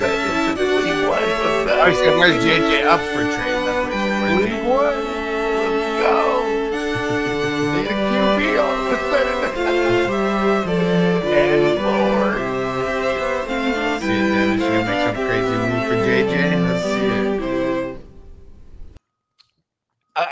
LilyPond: <<
  \new Staff \with { instrumentName = "violin" } { \time 4/4 \tempo 4 = 107 a''4 fis''4 e''4 d''4 | e''4 fis''2 g''4 | e''1 | fis''2 d''4 e''4~ |
e''4 f''4 e''4 d''4~ | d''2 e''2 | f''4 g''4 f''4 e''4~ | e''4 d''2 c''4 | }
  \new Staff \with { instrumentName = "violin" } { \time 4/4 e''4 d''4 cis''4 b'4 | a'2 b'2 | a'1~ | a'2 b'4 c''4~ |
c''1 | b'8 a'8 b'4 c''2~ | c''4 b'4 c''8 d''8 g'4 | a'2 g'2 | }
  \new Staff \with { instrumentName = "viola" } { \time 4/4 a'8 e'8 fis'8 g'8 a'8 g'8 fis'4 | e'4 d'2. | cis'1 | d'2 g'2~ |
g'4 f'4 g'4 a'4 | f'4 g'2. | c'8 d'8 e'4. d'8 c'4~ | c'2 b4 e'4 | }
  \new Staff \with { instrumentName = "cello" } { \time 4/4 cis'4 d'4 a4 b4 | cis'4 d'4 b4 g4 | a1 | d'4 d4 g4 c'4 |
b4 a4 g4 f4 | d4 g4 c4 c'8 b8 | a4 g4 a8 b8 c'8 b8 | a8 g8 f4 g4 c4 | }
>>